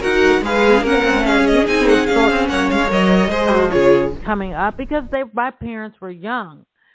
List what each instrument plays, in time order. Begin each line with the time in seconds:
0.00 cello D#4, viola F#4, violin A#4 F#5
0.41 cello G#3, viola G#4, violin B4 F5
0.81 cello A#3, viola C#4, violin A#4 F#5
1.03 cello C4
1.25 cello C#4, violin G#4 F5
1.46 violin D#5
1.66 cello C4, viola D#4, violin G#5
1.88 violin F#5
2.06 viola C#4, cello C#4, violin F5
2.30 cello C4
2.49 cello A#3, violin C#5 F#5
2.70 cello G#3, violin F5
2.87 cello F#3, viola A#4, violin D#5
3.28 cello G#3, viola G#4, violin C5
3.50 viola F#4
3.69 cello C#3, viola F4, violin G#4 C#5